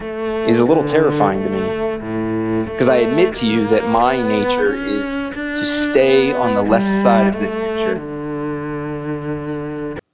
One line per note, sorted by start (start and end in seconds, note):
0.00 0.65 A3
0.68 1.33 D3
1.33 2.00 A3
2.00 2.66 A2
2.66 3.33 A3
3.34 4.00 A#3
4.01 4.66 B3
4.66 5.32 C#4
5.34 5.98 D4
5.98 6.65 B3
6.68 7.33 G3
7.33 7.96 A3
7.96 9.96 D3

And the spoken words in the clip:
Is a little terrifying to me. Because I admit to you that my nature is to stay on the left side of this picture.